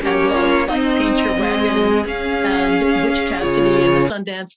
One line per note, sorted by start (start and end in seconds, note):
0.00 0.68 A#3
0.00 0.68 C#4
0.00 0.34 G4
0.00 0.68 C#5
0.34 0.67 F4
0.67 1.36 C4
0.67 2.04 C4
0.67 1.35 D#4
0.67 2.04 D#5
1.37 2.05 G#3
1.37 4.10 G#4
2.04 3.40 C#4
2.04 3.41 C#4
2.04 3.40 F5
3.40 4.10 C#3
3.40 4.09 F4
3.40 4.08 C#5